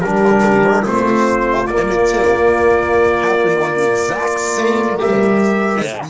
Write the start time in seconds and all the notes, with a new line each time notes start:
0.00 G3 D4 G4 A#4
0.84 A3 C4 F4 C5
1.66 A#3 D5
4.18 F4 A#4
4.59 A3
4.98 G4 E5
5.05 G3